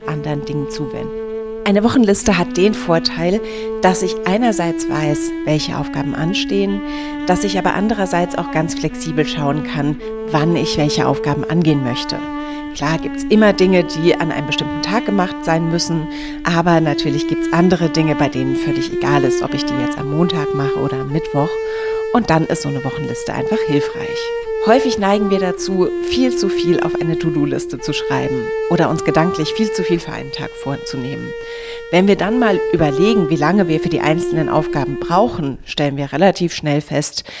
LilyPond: \new Staff \with { instrumentName = "viola" } { \time 4/4 \tempo 4 = 54 a2 b4 a4 | e'4 cis'4 d'4 cis'4 | b4 a4. d'4 cis'8 | d'2. e'4 |
d'8 e'8 f'8 d'8 g'4 a'4 | ais'4 a'8 ais'8 a'8 g'8 f'4~ | f'4 a'4 g'8 a'8 ais'4~ | ais'4 a'8 g'8 f'2 | }